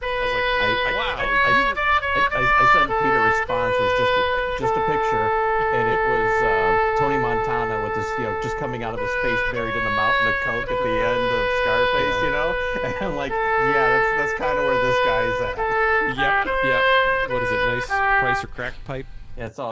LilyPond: \new Staff \with { instrumentName = "oboe" } { \time 4/4 \tempo 4 = 104 b'2 cis''4 d''8 cis''8 | d''4 a'4 b'2 | a'1~ | a'2.~ a'8 b'8~ |
b'8 cis''2 b'4.~ | b'2. a'4~ | a'4 b'2 a'4 | g'8 c''4. b'4 g'4 | }